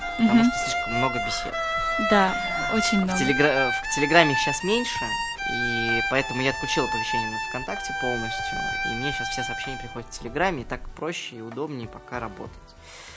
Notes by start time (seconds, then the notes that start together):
0.00 F5
1.51 E5
2.27 F5
3.08 G5
3.83 A5
4.59 A#5
5.37 G5
6.14 A5
7.68 G5